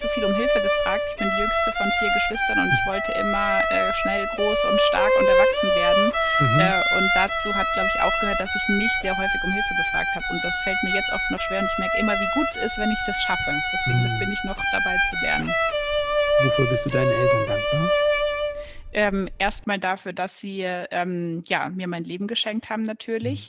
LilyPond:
\new Staff \with { instrumentName = "violin" } { \time 4/4 \tempo 4 = 103 d''2 e''4 f''4 | g''4 e''2~ e''8 d''8~ | d''8 c''4 d''4 e''4 f''8~ | f''8 e''2 fis''4 g''8~ |
g''4. fis''2 e''8~ | e''4. fis''2~ fis''8~ | fis''4 g''4 fis''8 e''8 d''4~ | d''4 cis''4 d''2 | }